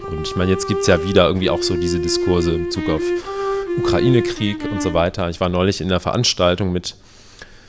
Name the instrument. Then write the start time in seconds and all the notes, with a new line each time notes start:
viola
0.00 G4
1.41 F4
2.75 D#4
2.97 F4
3.25 G4
3.66 F4
4.36 D#4
4.59 D4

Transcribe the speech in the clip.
Und ich meine, jetzt gibt es ja wieder irgendwie auch so diese Diskurse im Bezug auf Ukraine-Krieg und so weiter. Ich war neulich in einer Veranstaltung mit